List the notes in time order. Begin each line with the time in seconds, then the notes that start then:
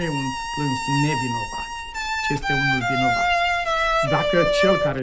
0.00 A#5
1.93 A5
2.42 G5
2.80 F5
3.65 E5
4.07 D5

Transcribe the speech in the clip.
e un plâns nevinovat, ci este unul vinovat. Dacă cel care